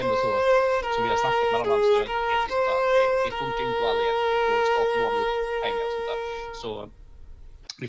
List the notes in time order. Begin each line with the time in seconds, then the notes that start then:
0.00 C5
0.82 A#4
1.64 G#4
2.06 A#4
2.49 C5
3.30 A#4